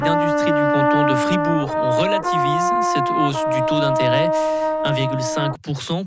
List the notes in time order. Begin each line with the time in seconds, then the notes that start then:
0.00 D4
1.68 D#4
2.23 F4
3.32 D#4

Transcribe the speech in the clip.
d'industrie du canton de Fribourg, on relativise cette hausse du taux d'intérêt. 1,5%